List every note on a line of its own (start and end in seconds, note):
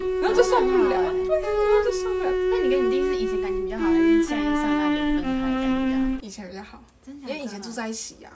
0.00 1.43 F#4
1.43 1.87 G#4
1.87 3.78 F#4
3.79 4.26 E4
4.28 5.23 D4
5.23 6.18 C4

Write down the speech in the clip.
然后就受不了，对啊，然后就受不了。那你跟你弟是以前感情比较好，还是现在上大学分开感情比较好？以前比较好，真的，因为以前住在一起呀。